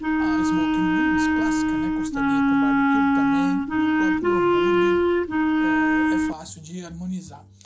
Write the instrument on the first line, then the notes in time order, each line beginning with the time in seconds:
clarinet
0.00 D#4
2.11 C#4
3.67 D#4
4.21 F4
5.27 D#4